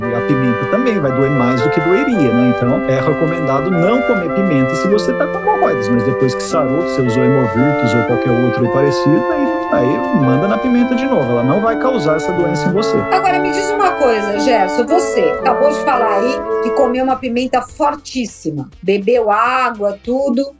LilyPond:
<<
  \new Staff \with { instrumentName = "trumpet" } { \time 4/4 \tempo 4 = 113 d''2 e''4 f''4 | g''4 e''2 f''4 | e''4~ e''16 d''2~ d''8.~ | d''16 e''2 f''4 g''8.~ |
g''16 a''2. g''8.~ | g''2 fis''2 | e''4 fis''4 g''4 fis''4 | e''4 d''2 cis''4 | }
  \new Staff \with { instrumentName = "horn" } { \time 4/4 b'2 c''2 | d''4 c''2 d''4 | c''2~ c''16 b'4.~ b'16~ | b'16 c''4 cis''4 d''4 c''8.~ |
c''2~ c''16 d''4.~ d''16~ | d''16 c''4 ais'8. a'2~ | a'1 | cis''2 b'4 a'4 | }
  \new Staff \with { instrumentName = "trombone" } { \time 4/4 g'2. a'4 | g'1~ | g'4~ g'16 a'4 g'4.~ g'16~ | g'4~ g'16 a'2 g'8.~ |
g'16 f'2.~ f'8.~ | f'16 e'2~ e'8. d'4 | cis'4 d'4 e'4 d'4 | cis'8 b8 a4 e'2 | }
  \new Staff \with { instrumentName = "tuba" } { \time 4/4 g2 c'8 b8 a4 | b4 c'2 b4 | c'4~ c'16 f4 g4.~ g16~ | g16 c'4 a4 d'4 e'8.~ |
e'16 f'4. e'8 d'8 c'8 ais8.~ | ais16 c'8. cis'4 d'4~ d'16 d8. | a4 d'4 cis'4 d'4 | a4 fis4 gis4 a4 | }
>>